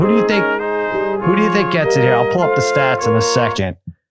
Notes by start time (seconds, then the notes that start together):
0.00 G#3 C4 D#4 G#4
0.30 C#4 A#4
0.59 D#4 G#4 C5
0.92 G3
1.19 F3 F4 C#5
1.79 G3 A#3 A#4 D#5
2.37 A3 F4 C5 F5
2.98 A#3 A#4 C#5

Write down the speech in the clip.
Who do you think? Who do you think gets it here? I'll pull up the stats in a second.